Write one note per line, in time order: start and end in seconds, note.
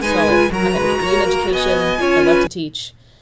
0.00 0.49 G#3
0.00 0.27 D#4
0.00 0.51 B4
0.00 0.51 G#5
0.28 0.49 F4
0.49 0.74 F#3
0.49 1.97 F#4
0.49 0.73 A#4
0.49 1.52 A#5
0.73 0.99 G#3
0.73 0.98 B4
1.00 1.49 A#3
1.00 1.25 C#5
1.25 1.50 A#4
1.50 1.99 B3
1.50 2.00 D#5
1.50 2.47 G#5
1.98 2.47 C#4
1.98 2.47 F4
1.98 2.23 C#5
2.23 2.47 B4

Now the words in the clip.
So I have a degree in education. I love to teach.